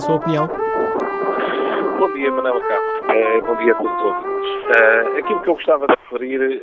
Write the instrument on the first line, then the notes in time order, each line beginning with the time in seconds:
trombone
0.00 D4
0.20 E4
0.37 F4
0.54 G4 A4
0.98 G4
2.21 C4
2.50 G4
2.61 A4
3.02 G4
3.22 F4
3.43 E4
3.84 F4
4.22 G4
4.64 G#4
5.02 G4
5.24 F4